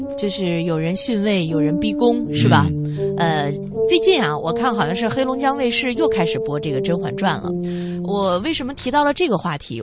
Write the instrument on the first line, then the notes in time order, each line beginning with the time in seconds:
tuba
0.00 C#4
1.50 D4
2.24 D3
2.96 G3
3.73 A3
4.45 A#3
5.95 A3
6.67 G3
7.42 F3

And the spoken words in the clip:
就是有人训位，有人逼宫，是吧？呃，最近啊，我看好像是黑龙江卫视又开始播这个《甄嬛传》了。我为什么提到了这个话题？